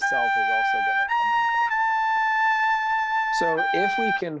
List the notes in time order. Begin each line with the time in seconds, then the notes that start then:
0.00 G5
1.08 A#5
1.70 A5
3.57 G5